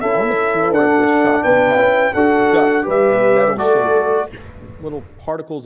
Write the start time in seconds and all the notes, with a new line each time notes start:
0.00 C#4 E4 A4 E5
0.71 D4 F#5
1.43 B3 B4 G5
1.75 C#4 E4
2.13 D4 F#4 A4 F#5
2.82 G3 G4 B4
2.89 E5
3.57 A3 F#4 A4 D5